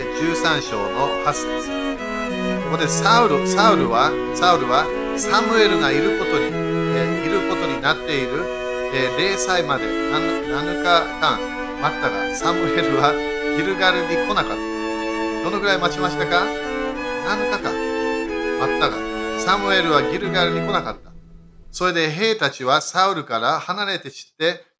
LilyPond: <<
  \new Staff \with { instrumentName = "violin" } { \time 4/4 \tempo 4 = 92 b'4 cis''4 dis''4 e''8 dis''8 | cis''2 b'2 | e''4 fis''4 e''2 | dis''2. e''4 |
fis''2 g''4 e''4 | fis''4 gis''4 a''2 | fis''2 gis''4 a''4 | gis''4 fis''2 e''4 | }
  \new Staff \with { instrumentName = "violin" } { \time 4/4 fis'2. b'4~ | b'4 ais'4 fis'2 | gis'4 a'4 gis'4 ais'4 | b'2. a'4~ |
a'4 b'2 a'4~ | a'4 b'4 cis''2 | a'2 b'4 a'4 | gis'4 cis''4 b'8 a'8 gis'4 | }
  \new Staff \with { instrumentName = "viola" } { \time 4/4 dis'4 cis'4 dis'8 cis'8 b4 | gis'4 fis'8 e'8 dis'4. cis'8 | b8 e'4 dis'8 e'2 | fis'2. e'4 |
d'2. e'4 | d'2 e'2 | d'2. e'4~ | e'2 dis'4 b4 | }
  \new Staff \with { instrumentName = "cello" } { \time 4/4 b4 ais4 b8 ais8 gis8 fis8 | e4 fis4 b,4 b8 a8 | gis4 a8 b8 e4 cis'4 | b2. cis'4 |
d'4 b2 cis'4 | d'4 b4 a2 | d4 d'8 c'8 b4 c'4 | b4 a4 b4 e4 | }
>>